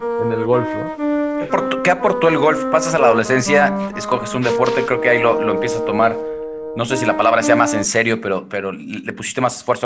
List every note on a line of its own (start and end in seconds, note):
0.00 0.48 A#3
0.51 0.97 D#4
0.97 1.46 D4
1.48 1.97 C4
1.98 2.46 B3
2.46 2.95 C4
2.96 3.21 A#3
3.23 3.44 G#3
3.44 3.91 G3
3.91 4.40 G#3
4.43 4.88 A#3
4.88 6.85 D#3
6.89 7.38 D#4
7.39 7.85 D4